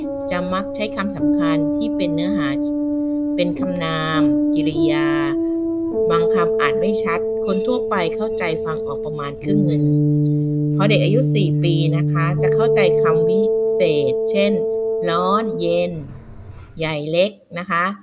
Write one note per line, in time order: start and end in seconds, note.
0.00 1.18 C#4
1.19 3.54 D4
3.58 4.12 C#4
4.12 4.71 D4
4.74 5.91 E4
5.91 9.43 A3
9.43 12.36 D3
12.36 15.89 A3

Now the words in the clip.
จะมักใช้คำสำคัญที่เป็นเนื้อหาเป็นคำนามกิริยาบางคำอ่านไม่ชัด คนทั่วไปเข้าใจฟังออกประมาณครึ่งหนึ่ง พอเด็กอายุ 4 ปีนะคะ จะเข้าใจคำวิ เศษ เช่นร้อน เย็นใหญ่เล็กนะคะ